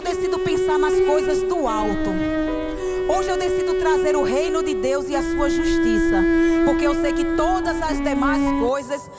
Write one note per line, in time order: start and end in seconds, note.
0.00 1.65 F#4
1.66 2.76 D#4
2.77 5.10 F#4
5.10 7.85 E4
7.86 8.68 C#4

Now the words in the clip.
decido pensar nas coisas do alto. Hoje eu decido trazer o reino de Deus e a sua justiça, porque eu sei que todas as demais coisas